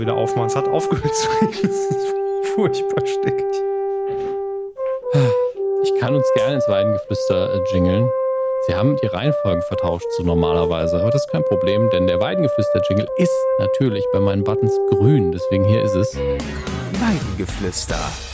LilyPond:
\new Staff \with { instrumentName = "horn" } { \time 4/4 \tempo 4 = 117 g'2 a'4 g'4~ | g'1~ | g'4~ g'16 c''8 b'4 g'4 c''16~ | c''8. d''4 c''2~ c''16~ |
c''2 d''4 c''8 ais'8 | a'4 d''4 c''2 | d''4. c''4. b'4 | g'2 c''4. b'8 | }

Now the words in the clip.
wieder aufmachen. Es hat aufgehört zu reden. Das ist furchtbar stickig. Ich kann uns gerne ins Weidengeflüster äh, jingeln. Sie haben die Reihenfolgen vertauscht zu normalerweise, aber das ist kein Problem, denn der Weidengeflüster-Jingle ist natürlich bei meinen Buttons grün. Deswegen hier ist es. Weidengeflüster.